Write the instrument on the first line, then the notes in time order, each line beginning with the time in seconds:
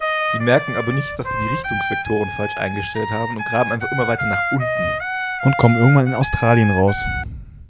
trumpet
0.00 D#5
0.39 D5
1.24 C5
1.63 G5
2.04 G#5
2.94 A#5
3.38 G#5
3.79 F#5
4.18 F5
4.59 D#5
4.99 F#5
5.40 F5
6.05 F#5
6.21 G#5
6.87 F#5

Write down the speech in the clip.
Sie merken aber nicht, dass sie die Richtungsvektoren falsch eingestellt haben und graben einfach immer weiter nach unten. Und kommen irgendwann in Australien raus.